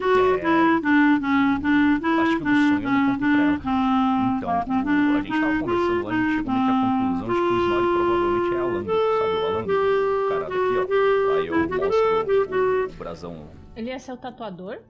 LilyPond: \new Staff \with { instrumentName = "clarinet" } { \time 4/4 \tempo 4 = 149 fis'4 e'4 d'4 cis'4 | d'4 e'4 d'4 cis'4 | d'4 c'2 ais8 c'8 | d'4 dis'4 f'4 dis'4 |
c'2 f'2~ | f'2 a'2 | g'2 fis'4 g'4~ | g'8 e'8 fis'16 g'16 a'4 g'8 fis'4 | }